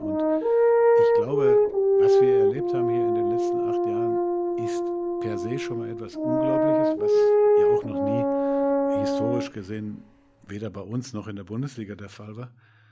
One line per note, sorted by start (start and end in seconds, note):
0.00 0.41 D#4
0.41 1.26 A#4
1.26 1.69 G#4
1.72 2.55 G4
2.55 6.13 F4
6.13 6.97 D#4
6.97 7.81 G#4
7.82 9.51 C#4